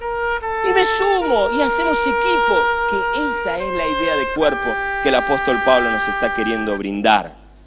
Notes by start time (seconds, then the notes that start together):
0.00 A#4
0.41 A4
1.20 A#4
3.58 C5
4.40 G4